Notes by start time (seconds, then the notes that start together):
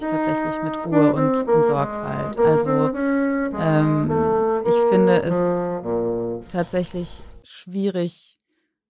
0.00 D#4
0.91 D4
1.15 C4
1.46 A#3
1.76 G#3
2.36 A#3
2.65 C4
2.93 C#4
3.51 G#3
4.07 A3
4.63 A#3
5.27 F3
5.82 A#2